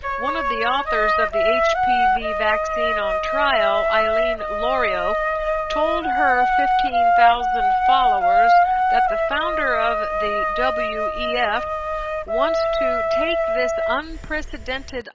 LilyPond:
\new Staff \with { instrumentName = "flute" } { \time 4/4 \tempo 4 = 137 cis''2 dis''4 e''4 | fis''4 dis''2. | e''2 dis''2~ | dis''4.~ dis''16 fis''2 f''16~ |
f''8. fis''2 f''4 fis''16~ | fis''8. e''8 dis''2~ dis''8.~ | dis''1 | e''1 | }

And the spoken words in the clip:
one of the authors of the HPV vaccine on trial, Eileen Lorio, told her 15,000 followers that the founder of the WEF wants to take this unprecedented